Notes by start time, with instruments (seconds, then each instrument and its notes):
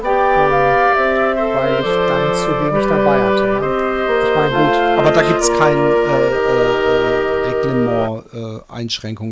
0.00 bassoon B3, clarinet G4, oboe D5, flute G5
0.49 flute F5
0.94 bassoon C4, flute E5
1.36 clarinet A4, oboe C5
1.62 clarinet A#4
1.81 bassoon F3, clarinet A4, flute D5
2.70 bassoon G3, clarinet G4, oboe B4
3.59 bassoon C4, oboe C5, flute D#5
4.07 bassoon A#3
4.50 bassoon A3, clarinet F4, flute F5
4.96 flute D#5
5.39 bassoon A#3, oboe A#4, flute D5
6.28 bassoon D#3, clarinet G4, flute D#5